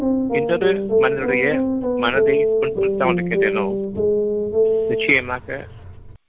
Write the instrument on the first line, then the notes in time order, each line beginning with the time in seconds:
tuba
0.00 C4
0.29 A#3
0.60 G3
0.89 A3
1.22 B3
1.50 C4
1.81 B3
2.14 A3
2.75 G3
3.03 F3
3.33 G3
3.95 G#3
4.52 A3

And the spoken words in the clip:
இன்னொரு மனிதனுடைய மனதை புண்படுத்தாமல் இருக்கின்றனோ நிச்சயமாக